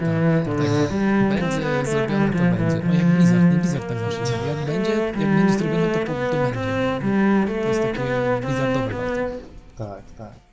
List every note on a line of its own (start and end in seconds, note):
0.00 0.45 E3
0.45 0.89 D3
0.89 1.36 G3
1.40 1.62 C4
1.62 1.85 B3
1.85 2.08 A3
2.08 2.32 G3
2.33 2.56 F3
2.57 2.80 E3
2.82 3.76 F3
3.76 4.66 A#3
4.66 5.13 A3
5.14 5.60 G3
5.60 6.06 A3
6.06 6.53 B3
6.54 7.01 C4
7.01 7.47 G3
7.47 7.94 A3
7.96 8.42 B3
8.42 8.89 C4
8.91 9.38 B3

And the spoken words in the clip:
tak, tak. Tak. tak. Będzie zrobione, to będzie. O, jak Blizzard, nie? Blizzard tak zawsze mówi. Jak będzie, jak będzie zrobione, to, po, to będzie, nie? To jest takie blizzardowe bardzo. tak, tak.